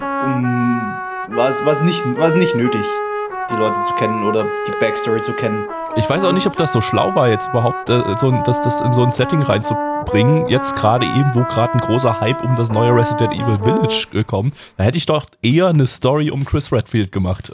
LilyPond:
\new Staff \with { instrumentName = "trombone" } { \time 4/4 \tempo 4 = 137 cis'4 fis'2 gis'4~ | gis'4 ais'4 gis'4. fis'8 | f'2 gis'2~ | gis'4 e'8 dis'8 cis'4 fis'4~ |
fis'2 e'4 d'4~ | d'4 cis'4 d'4 b4 | cis'4 fis'4 e'2~ | e'4 d'4. cis'8 a4 | }